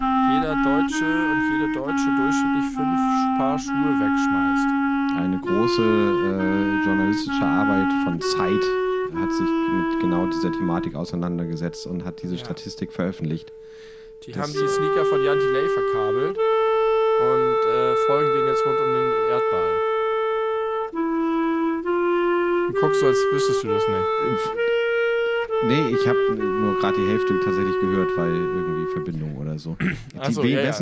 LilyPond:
\new Staff \with { instrumentName = "clarinet" } { \time 4/4 \tempo 4 = 66 c'8 cis'8 dis'4 cis'4 c'4 | cis'2 f'4 dis'4 | cis'4 fis'4 e'2 | a'1 |
g'2 a'2~ | a'2. e'4 | f'4 g'4 a'4 ais'4 | a'8 g'8 fis'2. | }